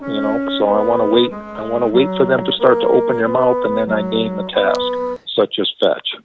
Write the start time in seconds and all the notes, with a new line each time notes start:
0.00 C#4
0.65 B3
1.30 G#3
1.91 F#3
2.58 A#3
3.23 B3
3.86 F#3
4.52 B3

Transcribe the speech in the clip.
You know, so I want to wait. I want to wait for them to start to open their mouth, and then I name the task, such as fetch.